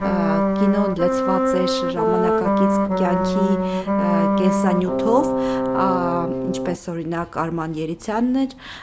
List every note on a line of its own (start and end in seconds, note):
0.00 0.96 G3
0.97 1.94 C4
1.95 2.42 A3
2.42 2.88 G3
2.88 3.85 F#3
3.85 4.82 G3
4.85 6.76 C3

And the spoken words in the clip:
կինոն լցված էր ժամանակակից կյանքի կենսանյութով, ինչպես օրինակ Արման Երիցյանն էր,